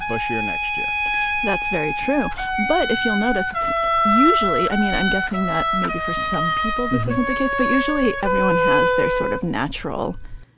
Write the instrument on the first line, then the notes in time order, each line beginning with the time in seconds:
oboe
0.00 G#5
2.36 F#5
3.53 E5
4.70 F#5
5.33 E5
5.88 D#5
7.09 C#5
8.24 B4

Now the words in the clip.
bushier next year. That's very true. But if you'll notice, it's usually, I mean, I'm guessing that maybe for some people Mm-hmm. this isn't the case, but usually everyone has their sort of natural